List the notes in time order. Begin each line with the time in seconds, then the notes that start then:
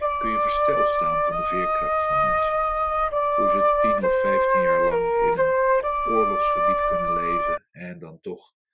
0.00 D5
1.31 D#5
3.11 D5
4.02 C5
4.91 A#4
5.37 C5
5.82 D5